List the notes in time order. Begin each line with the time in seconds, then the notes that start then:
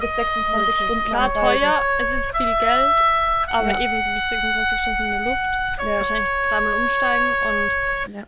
0.00 D#5
1.18 C#5
2.33 E5
3.47 F#5
5.78 C#5